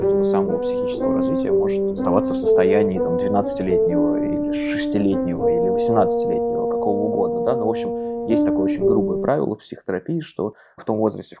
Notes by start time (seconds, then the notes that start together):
0.00 G3
0.48 B3
0.99 C4
1.47 G3
1.97 C4
2.43 A3
2.95 B3
3.41 C#4
3.68 A3
3.88 D4
5.12 C4
5.39 A#3
8.29 D4
8.79 G3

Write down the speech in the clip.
этого самого психического развития может оставаться в состоянии там, 12-летнего или 6-летнего или 18-летнего, какого угодно. Да? Но, в общем, есть такое очень грубое правило в психотерапии, что в том возрасте, в